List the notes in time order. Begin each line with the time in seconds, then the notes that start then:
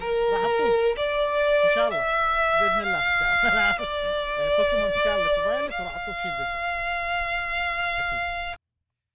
0.00 A#4
0.97 D5
1.90 E5
2.83 F5
3.78 D5
5.70 F5